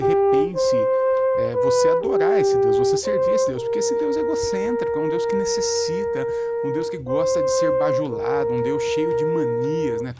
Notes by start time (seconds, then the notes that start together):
0.00 G4
0.54 C5
1.52 B4
2.01 G4
3.03 C5
3.54 A#4
7.05 C5
8.08 A#4